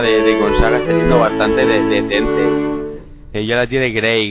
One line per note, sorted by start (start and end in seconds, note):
0.00 0.42 A3
0.00 0.44 E4
0.00 0.84 A4
0.00 0.44 C#5
0.43 0.84 D3
0.43 0.86 F#4
0.43 0.65 B4
0.65 0.76 C#5
0.78 0.85 D5
0.84 1.26 E3
0.84 1.07 E4
0.84 1.26 G#4
0.84 1.26 B4
1.07 1.28 D4
1.27 2.10 A2
1.27 2.11 C#4
1.27 2.11 E4
1.27 2.10 A4
2.10 2.96 D3
2.10 2.98 A3
2.10 2.94 D4
2.10 2.93 F#4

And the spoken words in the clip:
de, de Gonzaga está siendo bastante decente. Ya la tiene Gray,